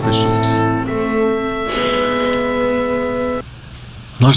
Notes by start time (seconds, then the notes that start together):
0.00 A2 C4 E4 A4
0.86 A3 A4 E5
1.69 G#3 B3 B4